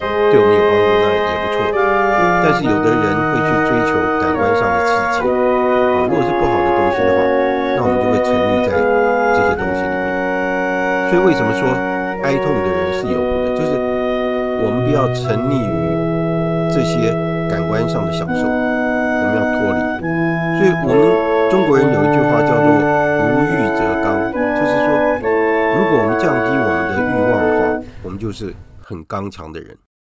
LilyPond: <<
  \new Staff \with { instrumentName = "clarinet" } { \time 4/4 \tempo 4 = 69 dis''2 f''4 fis''4~ | fis''4 f''4 dis''4 cis''4~ | cis''4 dis''4 f''4 fis''4~ | fis''2 cis''4 dis''4~ |
dis''4. e''2~ e''8~ | e''4 fis''2 gis''4 | cis''4 fis''2. | gis''4 a''4 fis''2 | }
  \new Staff \with { instrumentName = "flute" } { \time 4/4 c''2 d''4 dis''4~ | dis''4 cis''4 b'4 gis'4 | fis'2 gis'4 ais'4~ | ais'2. b'4~ |
b'1~ | b'1 | a'1 | b'4 cis''2 b'8 a'8 | }
  \new Staff \with { instrumentName = "horn" } { \time 4/4 gis'2. ais'4~ | ais'2 fis'4 f'4 | cis'4 b2 cis'4~ | cis'2 fis'2~ |
fis'2 gis'2~ | gis'4 dis'2 e'4~ | e'4 d'2 e'4 | d'4 e'2 dis'4 | }
  \new Staff \with { instrumentName = "tuba" } { \time 4/4 gis2 g8 f8 dis4 | dis'4 ais4 b4 cis'4 | ais4 b4 gis4 fis4~ | fis2. b4~ |
b4 b,4 e2~ | e4 b2 e4 | a4 d4 d'4 cis'4 | b4 a2 b4 | }
>>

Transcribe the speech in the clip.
对我们有帮助，那也不错。但是有的人会去追求感官上的刺激，啊，如果是不好的东西的话，那我们就会沉溺在这些东西里面。所以为什么说哀痛的人是有福的？就是我们不要沉溺于这些感官上的享受。我们要脱离，所以我们中国人有一句话叫做“无欲则刚”，就是说，如果我们降低我们的欲望的话，我们就是很刚强的人。